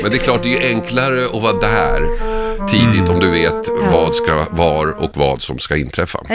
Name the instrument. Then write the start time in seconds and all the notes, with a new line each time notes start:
bassoon
0.00 F3
1.43 A#3
2.18 A3
2.58 G3
2.95 A3
3.64 A#3
4.37 G#3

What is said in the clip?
Men det är klart, det är ju enklare att vara där tidigt om du vet Ja. vad ska, var och vad som ska inträffa.